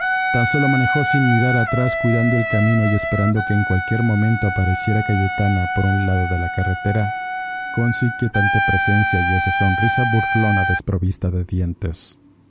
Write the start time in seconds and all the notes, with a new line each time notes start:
0.00 F#5
1.67 E5
3.34 F#5
8.33 G5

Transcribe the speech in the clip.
Tan solo manejó sin mirar atrás cuidando el camino y esperando que en cualquier momento apareciera Cayetana por un lado de la carretera, con su inquietante presencia y esa sonrisa burlona desprovista de dientes.